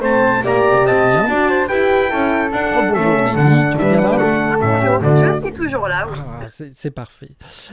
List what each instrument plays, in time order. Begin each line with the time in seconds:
0.00 double bass A3, horn C4, flute C5, trumpet A5
0.40 double bass A#3, horn G4, flute D5
0.46 trumpet A#5
0.84 double bass C4, flute D#5, trumpet A5
1.28 double bass D4, horn F#4, flute D5
1.49 flute C5
1.67 double bass E4, horn G4, flute B4, trumpet G5
2.08 double bass C#4, horn E4, flute A4
2.52 horn D4, double bass D4, trumpet F#5
2.93 double bass A3, horn C#4, trumpet E5
3.34 double bass D3, horn D4, trumpet F#5
3.78 double bass G3, flute B4, trumpet E5
3.97 trumpet F#5
4.11 trumpet G5
4.17 double bass A3, flute A4, trumpet F#5
4.58 double bass A2, horn C#4, trumpet E5
4.80 flute G4
5.00 double bass D3, horn A3, flute F#4, trumpet D5